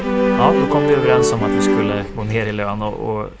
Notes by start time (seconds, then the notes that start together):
0.00 G3 B3 G4 B4
0.52 C4
0.65 D3 D4 A4
1.02 A3 F#4
1.36 G3 B3 D4 G4